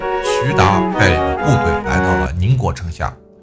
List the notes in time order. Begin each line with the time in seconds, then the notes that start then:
0.00 F#4 A#4 C#5
0.22 G#4 B4
0.45 F#3 F#4 A#4
0.69 E4 G#4
0.91 B3 D#4 F#4 D#5
1.13 A#3 C#4
1.35 G#3 B3 G#4 F5
1.82 F#3 C#4 A#4 F#5